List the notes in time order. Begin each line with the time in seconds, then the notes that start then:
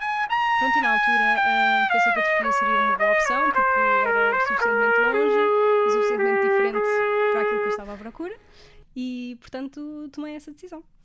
0.00 G#5
0.29 A#5
0.82 G#5
1.36 G5
1.90 F5
2.16 D#5
2.43 C#5
2.99 D#5
3.25 C#5
3.54 C5
4.05 A#4
4.32 C5
4.45 C#5
4.60 A#4
5.13 G#4
6.18 G4
6.73 G#4